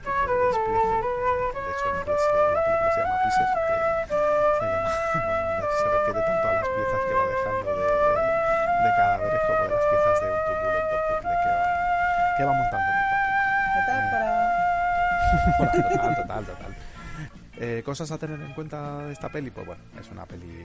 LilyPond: \new Staff \with { instrumentName = "flute" } { \time 4/4 \tempo 4 = 118 cis''8 b'8 a'4 b'4 cis''4 | d''4 e''4 fis''4 e''4 | d''4 e''2 d''4 | e''4 c''2 d''4 |
e''4 f''4 dis''4 d''4 | dis''2 f''2~ | f''4 g''2. | f''1 | }